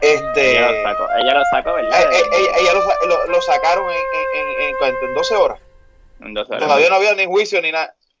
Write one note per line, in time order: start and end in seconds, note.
0.00 1.07 D#5
1.07 1.62 F5
1.64 2.17 D#5
2.17 3.26 D5
3.27 5.45 C5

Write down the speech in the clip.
Este, ella lo sacó, ella lo sacó, ¿verdad? eh, eh, ella, ella lo, lo- sacaron en, en, en, en, cuánto, en 12 horas. Todavía no había ni juicio ni nada.